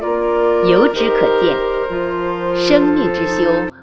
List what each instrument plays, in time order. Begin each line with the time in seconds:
0.00 bassoon A#3, clarinet F4, oboe A#4, flute D5
0.92 bassoon D#3, clarinet G4, flute C5
1.89 bassoon F3, clarinet F4
2.79 oboe A4
3.24 clarinet D#4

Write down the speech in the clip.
由之可见，生命之修。